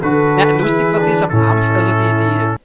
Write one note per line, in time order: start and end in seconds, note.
0.00 0.63 D3
0.00 0.62 F#4
0.00 0.62 A4
0.00 1.29 B4
0.62 1.28 E3
0.62 0.94 E4
0.62 1.26 G#4
0.99 1.31 D4
1.28 2.57 A2
1.28 2.57 C#4
1.28 2.57 E4
1.28 2.57 A4